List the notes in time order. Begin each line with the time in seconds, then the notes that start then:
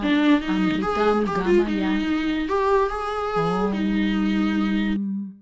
0.02 D4
0.40 D#4
0.82 G#4
1.26 G4
1.45 F4
1.66 D#4
2.48 G4
2.89 G#4
3.72 D#4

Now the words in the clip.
Amritam Gamaya. Om